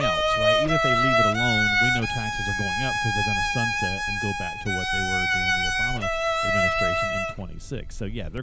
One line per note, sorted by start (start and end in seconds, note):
0.00 0.67 D#5
0.68 1.34 E5
1.34 2.01 F#5
2.01 4.65 G#5
4.65 5.98 F#5
6.01 7.34 E5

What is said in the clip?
else, right? Even if they leave it alone, we know taxes are going up because they're going to sunset and go back to what they were during the Obama administration in 26. So yeah, they're